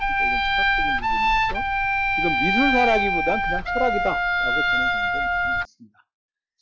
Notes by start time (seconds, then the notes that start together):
0.00 G5
1.02 A5
1.54 G5
3.64 F5